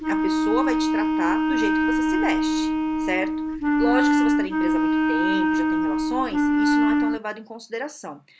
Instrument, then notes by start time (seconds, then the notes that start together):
clarinet
0.00 D#4
3.59 D4
4.47 D#4
6.30 D4